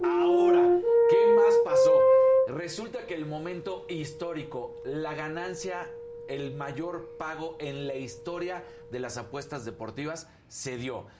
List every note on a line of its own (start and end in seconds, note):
0.00 0.83 F4
0.83 1.67 A#4
1.67 2.50 C5
2.50 10.11 A#4